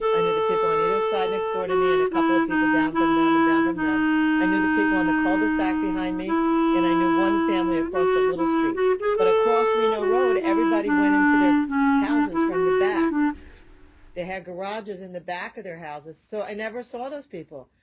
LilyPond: \new Staff \with { instrumentName = "clarinet" } { \time 4/4 \tempo 4 = 144 a'1 | fis'4 e'4 dis'4 e'4~ | e'4 dis'2.~ | dis'2. e'4~ |
e'2. fis'4 | e'4 fis'8 gis'8 a'2 | fis'4 e'4 d'2 | cis'4 d'8 e'8 fis'4 e'8 d'8 | }